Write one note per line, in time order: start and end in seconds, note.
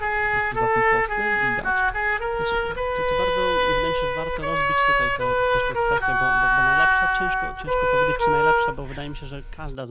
0.00 0.55 G#4
0.55 1.08 A4
1.08 1.63 G#4
1.64 1.91 F#4
1.94 2.19 G#4
2.19 2.74 A#4
2.75 4.39 B4
4.41 5.19 C#5
5.19 5.74 B4
5.74 6.00 A#4
6.00 7.64 F#4
7.67 8.19 B4
8.19 8.73 A#4